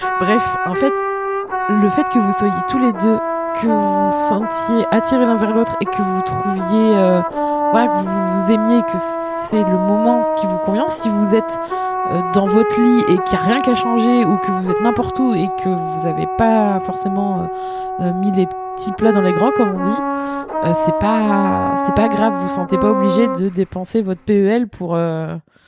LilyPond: \new Staff \with { instrumentName = "trombone" } { \time 4/4 \tempo 4 = 82 fis'4 g'4 fis'2 | e'4 d'4 e'2 | fis'4 e'4 d'4 e'4~ | e'4 dis'2 e'4 |
fis'4 gis'4 fis'2 | gis'8 fis'2.~ fis'8~ | fis'2 gis'4 cis'4 | dis'4 cis'2 c'4 | }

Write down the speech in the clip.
Bref en fait le fait que vous soyez tous les deux que vous sentiez attirés l'un vers l'autre et que vous trouviez euh, voilà que vous vous aimiez que c'est le moment qui vous convient si vous êtes euh, dans votre lit et qu'il n'y a rien qu'à changer ou que vous êtes n'importe où et que vous avez pas forcément euh, euh, mis les petits plats dans les grands comme on dit euh, c'est pas c'est pas grave. Vous sentez pas obligé de dépenser votre PEL pour euh,